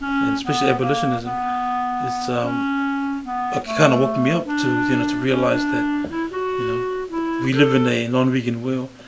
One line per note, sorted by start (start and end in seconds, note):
0.01 0.41 C#4
0.43 0.80 B3
0.80 1.21 A#3
1.23 2.43 B3
2.43 3.24 C#4
3.24 3.64 B3
3.64 4.45 A3
4.45 5.26 D4
5.27 5.47 C#4
5.48 6.08 D4
6.08 6.29 E4
6.29 7.08 F#4
7.08 7.49 E4
7.52 7.92 A4